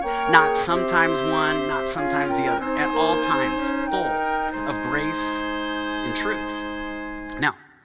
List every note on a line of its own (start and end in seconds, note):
0.00 0.65 A#3
0.00 0.34 A#4
0.00 0.65 C#5
0.00 0.66 G5
0.34 0.66 G#4
0.65 1.94 C4
0.65 1.95 G4
0.65 1.96 C5
0.65 1.93 E5
1.93 2.58 C#4
1.93 2.59 F4
1.93 2.28 G#4
1.93 2.26 F5
2.28 2.60 A#4
2.28 2.59 G5
2.58 2.91 C4
2.58 7.43 D#4
2.58 3.90 C5
2.58 3.87 G#5
2.92 3.24 A#3
3.28 3.56 C4
3.56 3.88 C#4
3.87 4.54 D#4
3.87 4.51 A#4
3.87 4.51 G5
4.51 7.44 G#3
4.51 7.42 C5
4.51 7.44 G#5